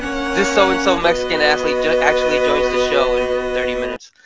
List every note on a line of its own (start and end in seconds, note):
0.00 1.01 A#3
0.00 0.99 C#4
0.00 1.02 C#5
0.00 0.99 F#5
0.99 3.96 B3
0.99 3.96 F#4
0.99 3.96 B4
0.99 3.96 D#5